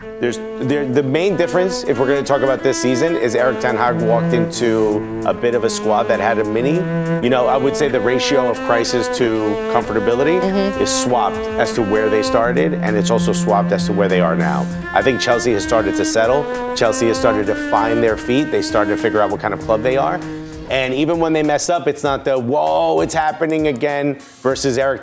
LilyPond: \new Staff \with { instrumentName = "cello" } { \time 4/4 \tempo 4 = 93 a2 b4 cis'8 d'8 | e'4 a4 e4 a,4~ | a,16 gis2 e4 a8.~ | a16 b4 c'8 b8 a4 b8.~ |
b16 c'4 a4 c'4 f8.~ | f2. f'4 | dis'4 b4 c'4 d'4 | dis'2 dis2 | }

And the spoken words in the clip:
there's there, the main difference if we're gonna talk about this season is Erik Ten Hag walked into a bit of a squad that had a mini. You know, I would say the ratio of crisis to comfortability Mm-hmm. is swapped as to where they started, and it's also swapped as to where they are now. I think Chelsea has started to settle. Chelsea has started to find their feet. They started to figure out what kind of club they are. And even when they mess up, it's not the whoa, it's happening again versus Erik